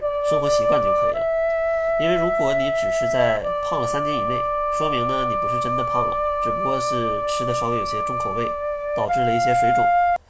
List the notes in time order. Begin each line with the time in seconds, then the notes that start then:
0.00 D5
1.13 E5
3.42 D5
9.07 F5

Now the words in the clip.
生活习惯就可以了。因为如果你只是在胖了三斤以内，说明呢你不是真的胖了，只不过是吃的稍微有些重口味，导致了一些水肿。